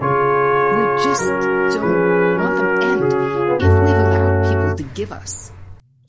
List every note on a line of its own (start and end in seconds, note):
0.00 1.19 C#3
0.00 1.21 F4
0.00 1.20 G#4
0.00 1.18 C#5
1.18 1.79 F#3
1.18 3.46 C#4
1.18 1.78 F#4
1.18 1.78 A#4
1.78 2.42 F3
1.78 2.38 G#4
1.78 2.38 B4
2.38 2.99 F#3
2.38 3.31 F#4
2.38 2.98 A#4
2.99 3.59 C#3
2.99 3.59 G#4
3.33 3.60 F4
3.46 3.59 B3
3.59 4.80 F#2
3.59 4.79 A3
3.59 4.80 C#4
3.59 4.79 F#4